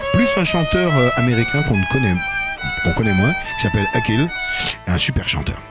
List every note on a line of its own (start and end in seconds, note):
0.00 0.43 C#5
0.45 0.87 D#5
0.87 1.29 E5
1.30 1.72 F#5
1.73 2.14 G#5
2.14 2.57 G5
2.57 3.00 F#5
3.02 3.44 G5
3.44 4.27 A5
4.27 4.70 F#5